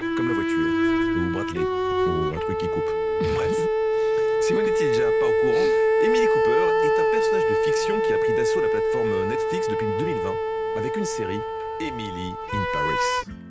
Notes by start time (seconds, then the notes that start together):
0.00 E4
1.54 F#4
2.35 A4
12.48 B4